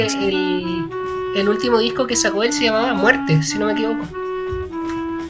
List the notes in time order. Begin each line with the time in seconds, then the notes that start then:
0.00 C#4
0.29 D4
0.60 E4
0.88 F#4
2.09 E4
2.42 D4
2.71 C#4
3.46 D4
4.10 F#4
4.68 E4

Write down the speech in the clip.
que el, el último disco que sacó él se llamaba Muerte, si no me equivoco?